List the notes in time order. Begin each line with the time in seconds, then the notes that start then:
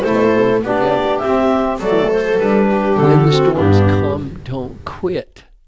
0.00 A3 E4 A4 C5
0.62 B3 D4 G4 D5
1.18 C4 E5
1.79 F#3 A3 A4 D5
2.11 C5
2.38 G3 D4 B4
2.69 G4
2.96 D3 A4
3.27 C4 F#4
3.55 G2 B3 D4 G4